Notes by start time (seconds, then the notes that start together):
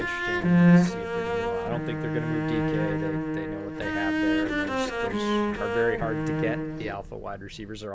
0.00 F4
0.42 F3
0.86 A#3
1.71 D#3
3.81 D#4
4.48 D4
4.67 C4
4.89 A#3
5.11 G#3
5.55 A#3
6.00 D#3